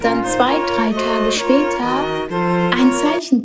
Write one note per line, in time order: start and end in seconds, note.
0.00 0.45 A#2
0.00 0.23 C#4
0.00 0.45 F4
0.00 0.21 A#4
0.23 0.44 D#4
0.23 0.46 C5
0.44 0.90 A#3
0.44 0.90 F4
0.44 0.91 A#4
0.44 0.91 C#5
0.90 1.35 A3
0.90 1.38 F#4
0.90 1.36 C5
0.90 1.36 D#5
1.36 1.83 A#3
1.36 1.83 F4
1.36 2.28 A#4
1.36 1.82 C#5
1.82 2.28 D#3
1.82 2.28 F#4
1.82 2.27 D#5
2.29 2.75 F3
2.29 3.19 F4
2.29 2.75 A4
2.29 2.75 C5
2.75 3.19 A#3
2.75 3.19 A#4
2.75 3.19 C#5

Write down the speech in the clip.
dann zwei, drei Tage später ein Zeichen